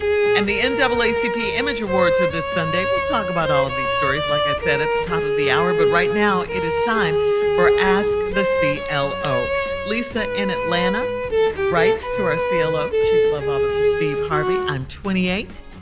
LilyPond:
\new Staff \with { instrumentName = "violin" } { \time 4/4 \tempo 4 = 130 gis'4 ais'2. | c''4 cis''2~ cis''8 c''8 | cis''4 d''4 ais'4 gis'4~ | gis'2 ais'4 gis'4~ |
gis'2 c''4 cis''4~ | cis''2 b'2~ | b'8 a'8 g'8 a'8 b'2 | a'4 gis'2 fis'4 | }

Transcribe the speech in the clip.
And the NAACP Image Awards are this Sunday. We'll talk about all of these stories, like I said, at the top of the hour. But right now, it is time for Ask the CLO. Lisa in Atlanta writes to our CLO, Chief Love Officer Steve Harvey. I'm 28